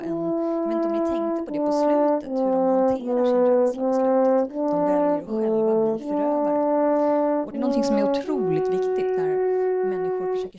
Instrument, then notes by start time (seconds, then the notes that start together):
horn
0.00 E4
1.48 D4
2.24 C4
2.99 B3
3.73 C4
4.48 D4
5.27 A3
5.99 D4
7.51 C#4
8.24 F#4